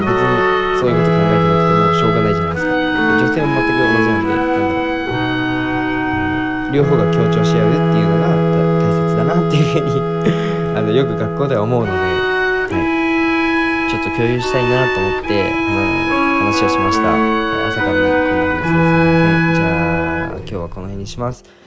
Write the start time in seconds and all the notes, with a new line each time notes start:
0.00 F#3 F#4 A4 D#5
0.85 E3 G#4 B4 E5
2.53 B3 D#4 F#5
2.96 A3
3.38 G#3 E4 G#5
3.84 A3
4.23 B3 F#5
5.09 B2 D#4
6.78 E3 G#4 E5
11.83 D#4 F#4 F#5
12.68 E4 G#5
14.37 D#4 F#4 A5
15.23 E4 G#5
15.65 D#4
16.10 C#4 C#5
16.51 B3
16.91 A3 F#5
17.74 B3 D#4 B4
18.62 E3 E4 G#5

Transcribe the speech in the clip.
別にそういうこと考えてなくてもしょうがないじゃないですか。で女性も全く同じなのでなんだろう。あの両方が強調し合うっていうのが大切だなっていうふうにあのよく学校では思うのではい。ちょっと共有したいなと思って話をしました、はい、朝からなんかこんな話ですいません。じゃあ今日はこの辺にします。